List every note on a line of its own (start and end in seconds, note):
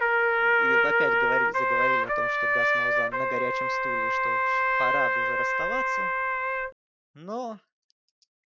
0.00 1.53 A#4
1.53 2.05 C5
2.08 3.11 D5
3.12 6.72 C5